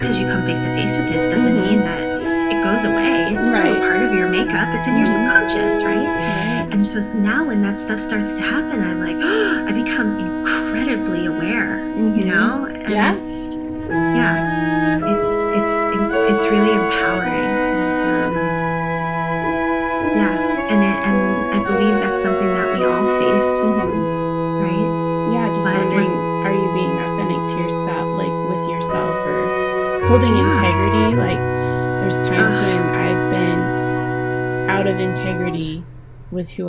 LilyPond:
<<
  \new Staff \with { instrumentName = "trumpet" } { \time 4/4 \tempo 4 = 54 fis''2 gis''4 fis''4 | gis''2 fis''2~ | fis''1~ | fis''8 gis''4 e''4 fis''4.~ |
fis''8 gis''2. fis''8 | e''8 dis''4 e''2~ e''8~ | e''2 dis''4 cis''4 | b'1 | }
  \new Staff \with { instrumentName = "saxophone" } { \time 4/4 b'1~ | b'1~ | b'1~ | b'2~ b'8 cis''4 b'8~ |
b'2~ b'8 cis''4.~ | cis''8 b'2.~ b'8~ | b'2. ais'4 | fis'1 | }
  \new Staff \with { instrumentName = "cello" } { \time 4/4 dis'2 e'4 fis'4 | e'2 dis'2~ | dis'1~ | dis'8 e'8 dis'8 e'2 dis'8~ |
dis'8 e'2. fis'8~ | fis'4. gis'2~ gis'8~ | gis'2 fis'4. e'8 | dis'1 | }
  \new Staff \with { instrumentName = "tuba" } { \time 4/4 b,4 b4 e'4 dis'4 | e8 fis8 gis8 e8 b2~ | b1~ | b8 e4 gis4 a4 b8~ |
b8 e4 e'8 dis'8 cis'8 b8 ais8~ | ais8 b4 e2~ e8~ | e2 fis4 fis,4 | b,1 | }
>>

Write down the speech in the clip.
because you come face to face with it doesn't Mhm. mean that it goes away. It's still a part of your makeup, it's in your Mhm. subconscious, right? right. And so now when that stuff starts to happen, I'm like, oh, I become incredibly aware, you Mhm. know? And Yeah. it's yeah. It's it's it's really empowering and um yeah. And it, and I believe that's something that we all face, hmm right? Yeah, just But wondering, are you being authentic to yourself, like with yourself, or holding Yeah. integrity? Like, there's times when I've been out of integrity with who